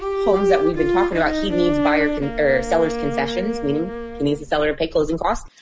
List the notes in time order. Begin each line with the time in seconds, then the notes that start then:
0.00 G4
0.74 F4
1.12 D#4
1.49 D4
2.21 A#3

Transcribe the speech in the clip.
homes that we've been talking about, he needs buyer con- or seller's concessions, meaning he needs the seller to pay closing costs.